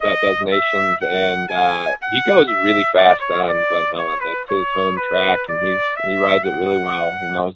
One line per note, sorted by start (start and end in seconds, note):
0.00 0.49 D#5
0.50 1.00 E5
1.00 1.48 F#5
1.48 1.98 G#5
2.01 2.46 F#5
2.46 2.96 E5
2.96 3.19 D5
3.19 3.44 C#5
3.47 3.97 D5
3.97 4.19 C#5
4.19 4.44 B4
4.48 4.96 C#5
4.96 5.45 B4
5.47 5.96 D5
5.96 6.43 E5
6.43 7.42 F#5